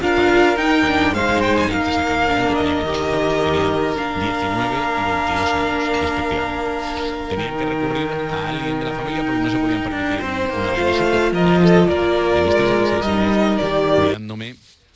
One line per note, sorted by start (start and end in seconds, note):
0.00 0.56 D4
0.00 0.56 F4
0.00 1.14 A#4
0.00 0.57 F5
0.56 0.84 D#4
0.56 1.11 D#4
0.56 1.14 G5
0.87 1.15 D4
1.11 1.68 G#3
1.11 2.27 D#4
1.11 1.70 C5
1.11 1.41 F5
1.41 1.55 G5
1.59 1.70 G#5
1.70 2.83 A#3
1.70 10.19 A#4
1.70 2.54 F5
2.27 2.84 D4
2.54 3.96 D#5
2.83 3.96 D#3
2.83 3.95 G4
3.95 7.37 A#3
3.95 7.35 D4
3.95 7.35 F5
7.35 9.07 D#3
7.35 10.76 D#4
7.35 10.75 G5
9.08 9.91 D#4
9.91 10.19 D4
10.19 10.49 C4
10.19 11.32 C5
10.49 10.77 A#3
10.75 11.31 A3
10.75 13.02 F4
10.75 11.31 F5
11.31 11.88 F3
11.31 11.61 A#4
11.31 11.88 D#5
11.62 11.88 A4
11.88 12.44 A#3
11.88 14.14 A#4
11.88 13.01 D5
12.44 13.01 G#3
13.01 13.58 G3
13.01 13.61 D#4
13.01 13.57 D#5
13.57 14.14 D#3
13.57 14.14 G4
13.57 14.14 D5